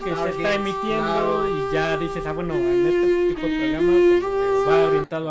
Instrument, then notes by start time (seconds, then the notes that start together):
viola
0.00 G4
2.50 F4
3.37 D#4
3.79 F4
4.21 G4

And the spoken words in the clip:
que se está emitiendo y ya dices, ah bueno, en este tipo de programa como va orientado